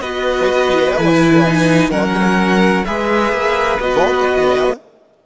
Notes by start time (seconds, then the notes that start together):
0.00 B3 F#4 B4 D#5
0.97 E3 E4 G#5
1.46 D#4
1.89 F#3 C#4 A#4 F#5
2.85 G#3 G#4 B4 E5
3.32 A#3
3.79 B3 F#4 D#5